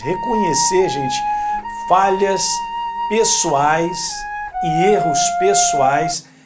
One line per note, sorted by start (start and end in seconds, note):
0.00 0.80 A#5
0.80 1.62 G#5
1.62 4.08 A#5
4.08 4.49 G#5
4.52 4.91 F#5
4.91 6.14 F5